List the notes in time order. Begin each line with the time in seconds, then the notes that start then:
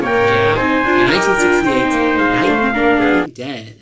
0.00 A#3 A#4 C#5 G5
0.55 C4 D#4 C5 G#5
0.84 D4 F4
1.08 A#4 G5
1.14 D#4 G4
1.37 D4 F4
1.65 C4 D#4 C5
1.90 A#3
2.17 G#3 F5
2.45 A3 D4
2.59 C4
2.74 A#3 D4 A#4
2.99 B3 G#4